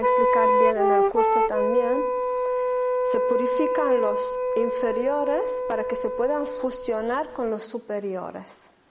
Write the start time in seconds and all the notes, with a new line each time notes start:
0.00 B4
0.73 G4
1.14 A4
1.49 B4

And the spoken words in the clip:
explicar bien en el curso también. Se purifican los inferiores para que se puedan fusionar con los superiores.